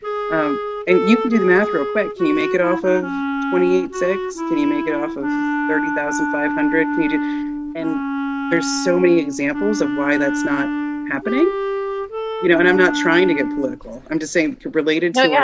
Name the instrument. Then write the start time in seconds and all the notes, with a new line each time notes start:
clarinet
0.01 G#4
0.86 A4
1.29 G#4
2.16 F#4
2.59 E4
2.81 D#4
3.01 C#4
3.89 F#4
4.34 E4
5.18 D4
7.77 C#4
9.50 D4
11.22 G4
12.09 A4
12.49 D4